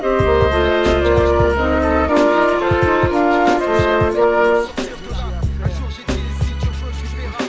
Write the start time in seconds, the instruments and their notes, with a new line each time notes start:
0.00 bassoon C4, clarinet G4, oboe C5, flute D#5
0.25 bassoon A#3
0.50 bassoon A3, clarinet F4
1.01 bassoon A#3, flute D5
1.29 oboe A#4
1.56 bassoon C4, clarinet D#4, flute D#5
1.82 oboe A4
2.07 bassoon D4, clarinet F4, oboe A#4, flute D5
2.33 bassoon D#4
2.59 bassoon F4, oboe A4, flute C5
2.84 bassoon D#4
3.09 bassoon D4, oboe A#4, flute F5
3.58 oboe C5, flute D#5
3.65 bassoon A3
4.13 bassoon A#3, oboe A#4, flute D5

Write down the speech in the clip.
Je dois faire du cash pour moi et pour ma mille femmes. Je ce que j'ai à faire pour me sortir de là. Un jour j'ai dit, si tu veux, tu verras.